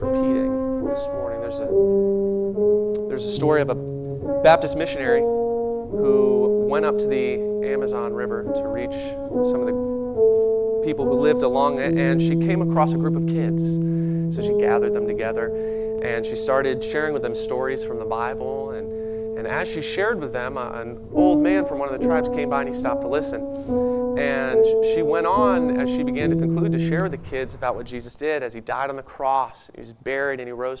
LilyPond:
\new Staff \with { instrumentName = "tuba" } { \time 4/4 \tempo 4 = 71 c'4 cis'4 g4 gis4 | cis4 cis'4 ais4 gis4~ | gis2 cis'4 b4 | a4 b4 e2~ |
e4 gis4 a2~ | a1~ | a4 d'8 cis'8 b4 cis'4 | b4 a4 b4 e4 | }